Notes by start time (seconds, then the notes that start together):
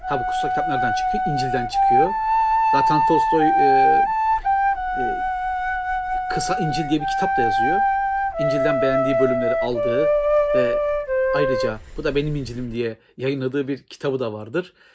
0.00 F#5
1.71 G5
2.05 A5
3.38 G5
4.05 A5
4.43 G5
4.74 F#5
6.98 G5
8.32 E5
9.73 D5
11.06 C5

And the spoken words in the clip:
Ha bu kutsal kitap nereden çıkıyor? İncil'den çıkıyor. Zaten Tolstoy e, e, Kısa İncil diye bir kitap da yazıyor. İncil'den beğendiği bölümleri aldığı ve ayrıca bu da benim İncil'im diye yayınladığı bir kitabı da vardır.